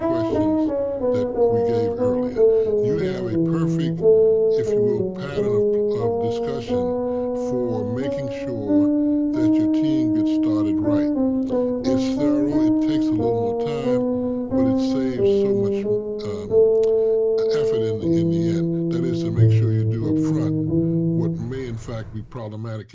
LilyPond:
\new Staff \with { instrumentName = "tuba" } { \time 4/4 \tempo 4 = 90 e'8 dis'8 cis'8 b8 ais4 b8 a8 | gis8 fis8 e4 a4 gis8 fis8 | gis4 ais4 b2 | cis'4 d'4 dis'2~ |
dis'16 d'8 c'8 b8 c'8 d'8 dis'4 ais16~ | ais8. b4 c'4 g4 gis16~ | gis8. a2~ a16 e4~ | e4 a,4 dis4 e4 | }